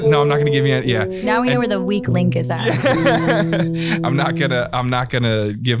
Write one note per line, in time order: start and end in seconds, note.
0.00 0.82 A3
0.84 1.23 F#3
1.23 2.05 B3
2.05 2.88 B2
2.90 4.55 E3